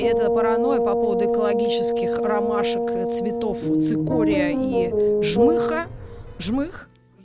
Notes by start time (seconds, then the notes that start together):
0.00 A#3
3.61 D#3
4.09 D#4
4.31 D4
4.51 C4
4.72 A#3
4.90 G#3
5.35 A#3